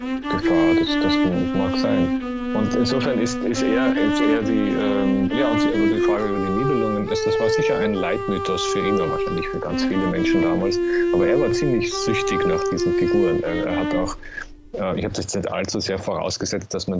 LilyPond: \new Staff \with { instrumentName = "viola" } { \time 4/4 \tempo 4 = 136 c'8 d'8 e'4 d'4 c'4~ | c'4 b2. | c'4 d'4 c'2 | d'4 e'8 f'8 g'2 |
a'2 g'2~ | g'2 c'8 d'8 e'4 | f'2. g'4~ | g'4 f'4. dis'8 d'4 | }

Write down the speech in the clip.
Gefahr. Das, das mag sein. Und insofern ist, ist, er, ist er die, ähm, ja, und die Frage über die Nibelungen, ist, das war sicher ein Leitmythos für ihn oder wahrscheinlich für ganz viele Menschen damals. Aber er war ziemlich süchtig nach diesen Figuren. Er, er hat auch äh, ich habe das jetzt nicht allzu sehr vorausgesetzt, dass man